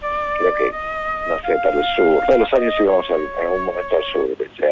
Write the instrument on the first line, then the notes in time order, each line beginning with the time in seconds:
flute
0.01 D5
0.71 D#5
1.43 F5
2.50 D#5
2.86 C#5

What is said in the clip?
creo que, no sé, para el sur. Todos los años íbamos al- en algún momento al sur, ¿viste?